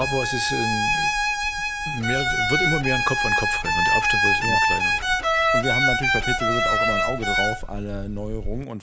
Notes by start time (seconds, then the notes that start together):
0.00 G#5
2.03 F#5
2.83 G#5
3.65 A5
4.02 G#5
4.41 A5
4.79 G#5
5.02 F#5
5.23 E5
5.63 F#5
6.02 G5
6.22 F#5
6.39 E5
7.21 F#5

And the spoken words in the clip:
aber es ist ein, mehr, wird immer mehr ein Kopf an Kopf rennen und der Abstand wird immer Ja. kleiner. Und wir haben natürlich bei PC Visit auch immer ein Auge drauf, alle Neuerungen und